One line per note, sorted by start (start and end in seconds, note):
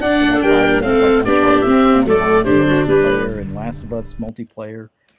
0.00 0.41 D4
0.00 0.83 D4
0.00 0.31 D5
0.00 0.41 F#5
0.33 0.43 A4
0.41 0.83 G3
0.41 0.83 A#4
0.41 0.81 G5
0.81 1.24 A3
0.81 1.23 C4
0.81 1.24 A4
0.81 1.22 F5
1.24 1.64 B3
1.24 1.65 D4
1.24 2.05 G4
1.24 1.61 D5
1.61 2.04 C4
1.61 2.06 C4
1.61 2.01 E5
2.04 2.44 F#3
2.04 2.45 A3
2.04 2.44 A4
2.04 2.44 D5
2.44 2.87 D3
2.44 3.26 D4
2.44 2.64 G4
2.44 2.85 C5
2.66 2.86 F#4
2.86 3.29 G3
2.86 3.27 G4
2.86 3.29 B4